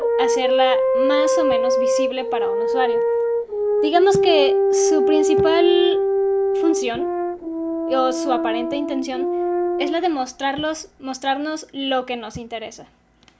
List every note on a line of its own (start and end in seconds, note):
0.00 0.41 A#4
0.41 2.15 C5
2.17 3.47 A#4
3.48 3.91 G#4
3.91 6.94 G4
6.94 7.38 F4
7.41 9.13 E4
9.13 10.00 F4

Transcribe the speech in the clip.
hacerla más o menos visible para un usuario. Digamos que su principal función o su aparente intención es la de mostrarlos, mostrarnos lo que nos interesa.